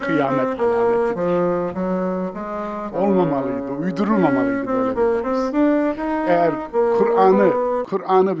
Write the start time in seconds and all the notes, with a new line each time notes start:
0.00 C#4
0.26 C4
0.58 A#3
1.15 F3
1.73 F#3
2.34 G#3
2.91 C#3
4.09 C#4
4.65 C4
4.95 A#3
5.22 C4
5.52 D4
5.96 D#4
6.72 A#3
7.29 B3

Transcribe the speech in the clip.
kıyamet alametidir. Olmamalıydı, uydurulmamalıydı böyle bir bahis. Eğer Kur'an'ı Kur'an'ı